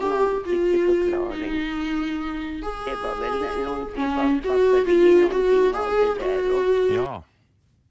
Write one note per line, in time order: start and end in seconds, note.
0.00 0.44 G4
0.45 1.30 F4
1.30 2.62 D#4
2.62 3.94 G#4
3.96 4.40 C#4
4.43 4.85 F#4
4.85 5.29 F4
5.31 5.73 F#4
5.73 6.17 G#4
6.20 7.06 F#4